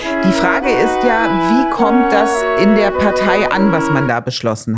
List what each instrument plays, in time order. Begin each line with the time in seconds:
0.00 bassoon C#4, clarinet E4, oboe G#4, flute E5
0.32 oboe A#4
0.59 bassoon D#4, clarinet F#4, oboe B4, flute F#5
1.15 bassoon E4, clarinet E4, flute G#5
1.76 bassoon A#3, clarinet C#4, oboe C#5, flute F#5
2.33 clarinet F#4, flute E5
2.92 bassoon B3, oboe B4, flute D#5
3.51 bassoon C#4, clarinet E4, oboe A#4, flute C#5